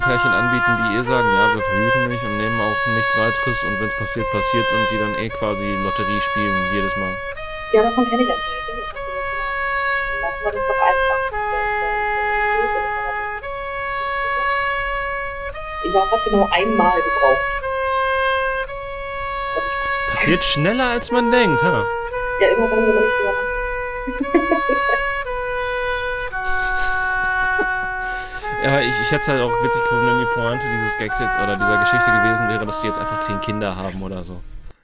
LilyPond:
\new Staff \with { instrumentName = "oboe" } { \time 4/4 \tempo 4 = 57 f'4 ais'8 c''8 cis''2 | c''4 cis''2 dis''4~ | dis''8 cis''4. c''8. gis'4~ gis'16~ | gis'8. cis''2 dis''4 cis''16~ |
cis''8. c''4 cis''2~ cis''16 | ais'4 b'2 cis''4 | b'4 fis'2 gis'4 | ais'4 gis'8 fis'8 f'4 dis'4 | }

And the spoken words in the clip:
Pärchen anbieten, die eh sagen, ja, wir verhüten nicht und nehmen auch nichts weiteres und wenn es passiert, passiert's und die dann eh quasi Lotterie spielen jedes Mal. Ja, davon kenne ich ein Pärchen, das hat gesagt, hör mal, lassen wir das doch einfach und wenn es soweit ist, dann ist es so, wenn du schwanger bist, ist es, dann ist es so. Ja, es hat genau einmal gebraucht. Passiert schneller, als man denkt, ha? Ja, immer dann, wenn man nicht drüber nachdenkt. ja, aber ich, ich hätte es halt auch witzig gefunden, wenn die Pointe dieses Gags jetzt oder dieser Geschichte gewesen wäre, dass die jetzt einfach zehn Kinder haben oder so.